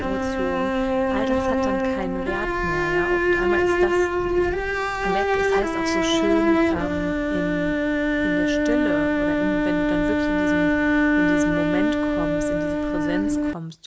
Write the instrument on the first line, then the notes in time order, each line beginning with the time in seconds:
cello
0.00 C4
2.26 F4
4.52 G4
5.61 E4
6.79 D4